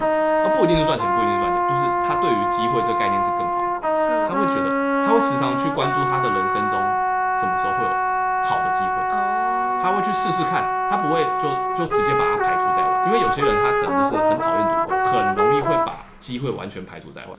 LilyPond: \new Staff \with { instrumentName = "trombone" } { \time 4/4 \tempo 4 = 121 dis'2 f'2~ | f'2.~ f'8. dis'16~ | dis'8. cis'2. fis'16~ | fis'1~ |
fis'1~ | fis'1 | gis'4 fis'2 gis'4 | cis'8 dis'8 e'4 fis'4 gis'8 e'8 | }